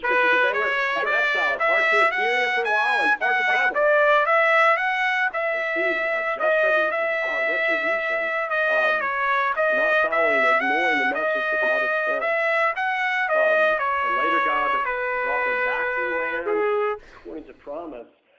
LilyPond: \new Staff \with { instrumentName = "trumpet" } { \time 4/4 \tempo 4 = 113 b'4 cis''4 d''4 e''4 | fis''4 gis''4 fis''4 d''4 | e''4 fis''4 e''2 | dis''4 e''2. |
dis''4 cis''4 dis''4 e''4 | fis''4 dis''2 e''4 | fis''4 dis''4 cis''2 | b'2. gis'4 | }